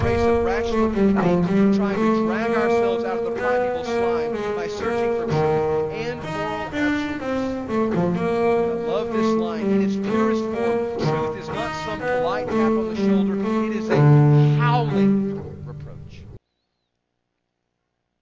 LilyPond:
\new Staff \with { instrumentName = "double bass" } { \time 4/4 \tempo 4 = 125 ais4. a8 g8 f8 g4 | a4 ais2 b4 | ais4 gis4 ais4 dis4~ | dis4 dis'4 d'4 c'4 |
a8 f8 ais2 a4 | g4 a4 ais4 dis4 | dis'4 b4 a4 g4 | a4 d2 g4 | }